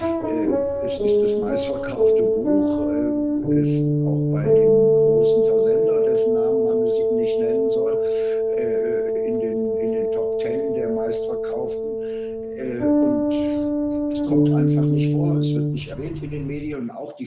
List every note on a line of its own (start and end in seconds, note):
0.00 0.22 E4
0.22 0.47 D#4
0.50 0.98 C#4
0.98 1.47 G#3
1.47 1.96 C#4
1.96 2.44 A3
2.44 3.43 D4
3.44 4.42 D3
4.44 12.80 A3
12.80 14.27 D4
14.27 15.75 D3